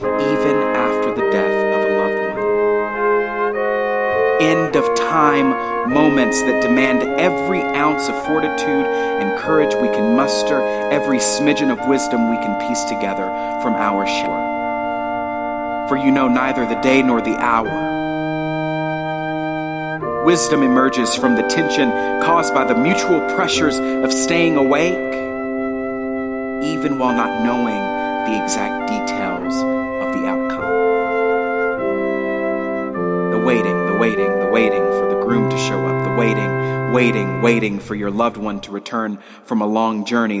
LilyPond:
<<
  \new Staff \with { instrumentName = "trumpet" } { \time 4/4 \tempo 4 = 51 gis'4 dis''4 c''4 dis''4 | cis''4 dis''4 f''4 g''4 | gis''2 f''2~ | f''2. g''4~ |
g''4 d''4 g''4 f''4 | e''2. g''4~ | g''8 f''8 e''4 f''4 e''4 | d''2 c''2 | }
  \new Staff \with { instrumentName = "horn" } { \time 4/4 dis'4 ais'4 gis'4 c''4 | ais'4 gis'2 ais'4 | c''2 ais'2~ | ais'1~ |
ais'2 g'2~ | g'1~ | g'2 a'4 e'4 | a'4 g'2. | }
  \new Staff \with { instrumentName = "trombone" } { \time 4/4 c'4 dis'4. f'8 fis'4 | f'4 dis'4 cis'2 | dis'2 d'2~ | d'2. dis'4~ |
dis'4 f'4 d'2 | c'2. d'4~ | d'4 c'2.~ | c'4 b4 e'2 | }
  \new Staff \with { instrumentName = "tuba" } { \time 4/4 gis4 g4 gis4. a8 | ais4 c'4 cis'4 ais4 | gis2 ais2~ | ais2. dis4~ |
dis4 ais4 b2 | c'2. b4~ | b4 c'4 a4 g4 | f4 g4 c2 | }
>>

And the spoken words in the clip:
even after the death of a loved one end of time moments that demand every ounce of fortitude and courage we can muster, every smidgen of wisdom we can piece together from our shore. For you know neither the day nor the hour. Wisdom emerges from the tension caused by the mutual pressures of staying awake, even while not knowing the exact details of the outcome. The waiting, the waiting, the waiting for the groom to show up. The waiting, waiting, waiting for your loved one to return from a long journey.